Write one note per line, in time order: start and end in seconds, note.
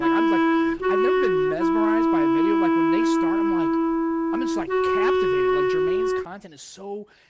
0.00 0.76 E4
0.79 1.55 F#4
1.55 4.67 E4
4.67 6.23 F#4